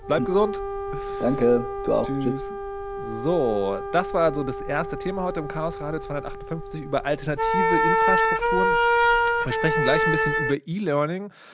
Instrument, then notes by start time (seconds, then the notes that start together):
oboe
0.00 G4
7.37 A4
8.40 A#4
9.48 A4